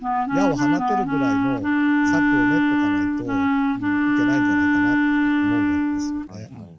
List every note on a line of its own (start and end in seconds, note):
0.00 0.26 B3
0.26 0.54 C#4
0.55 0.78 D4
0.78 1.05 B3
1.05 1.59 C#4
1.61 3.24 D4
3.24 3.79 C#4
3.79 6.24 D4